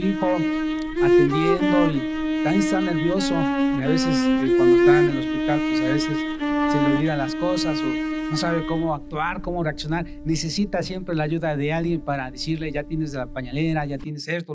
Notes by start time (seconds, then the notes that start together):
0.00 D#4
0.96 F4
1.30 G4
1.59 D4
1.95 D#4
3.16 C#4
3.84 C4
4.46 F4
5.10 D#4
6.39 D4
7.04 D#4
8.95 D4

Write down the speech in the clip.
hijo, atendiendo y también está nervioso. Y a veces eh, cuando está en el hospital, pues a veces se le olvidan las cosas o no sabe cómo actuar, cómo reaccionar. Necesita siempre la ayuda de alguien para decirle, ya tienes la pañalera, ya tienes esto,